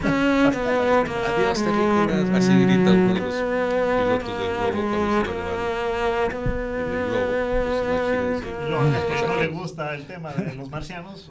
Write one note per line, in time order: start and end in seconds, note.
0.02 0.53 C#4
0.53 1.05 B3
1.06 1.55 A#3
1.55 2.08 G#3
2.10 3.15 F#3
3.18 4.21 B3
4.21 4.72 A#3
4.72 5.25 G#3
5.25 6.31 A#3
6.31 8.42 B3
8.42 9.44 A#3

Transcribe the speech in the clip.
ya sabes cómo es. Adiós, terrícolas. Así grita uno de los pilotos del globo cuando se va elevando. En el globo, pues imagínense. Y luego, que no le gusta el tema de los marcianos.